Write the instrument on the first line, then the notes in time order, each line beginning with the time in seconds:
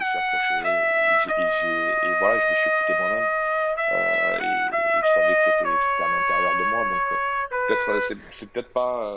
trumpet
0.00 F#5
0.64 E5
1.28 D#5
3.76 E5
4.39 F#5
4.72 E5
5.02 D#5
5.64 C#5
7.51 B4